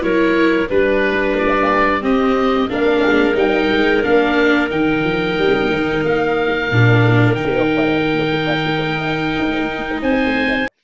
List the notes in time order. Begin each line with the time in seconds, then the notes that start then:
0.00 F#3 E4 A#4 C#5
0.68 G3 D4 B4
1.38 D5
2.01 C4 G4 D#5
2.69 A#3 D4 A#4 F5
3.05 G#3
3.34 G3 D#4 G5
3.71 G#3
4.03 A#3 D4 F5
4.69 D#3 D#4 G5
5.03 F3
5.38 G3
5.70 D#3
6.04 A#3 F5
6.70 A#2 D4
7.34 D#3 D#4 G5
9.38 D#4
10.02 C4 C5 G#5